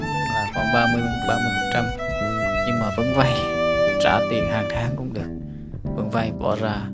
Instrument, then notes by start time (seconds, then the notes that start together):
violin
0.00 A5
0.53 G5
0.97 F#5
1.98 E5
2.97 D5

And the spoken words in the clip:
là khoảng 30 30 phần trăm nhưng mà vẫn vay trả tiền hàng tháng cũng được. Vẫn vay bỏ ra